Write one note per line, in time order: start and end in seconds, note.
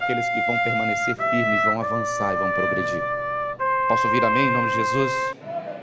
0.00 1.17 F5
1.18 1.77 E5
1.81 3.58 D5
3.58 5.33 C5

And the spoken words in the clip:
aqueles que vão permanecer firmes, vão avançar e vão progredir. Posso ouvir amém em nome de Jesus?